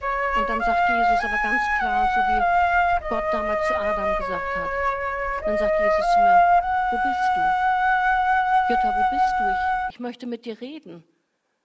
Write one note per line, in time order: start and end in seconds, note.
0.01 0.59 C#5
0.59 1.19 F5
1.19 1.79 G#5
1.79 2.39 F#5
2.39 2.99 F5
3.00 4.20 D#5
4.20 5.40 C#5
5.41 6.01 D#5
6.01 6.60 F5
6.60 9.90 F#5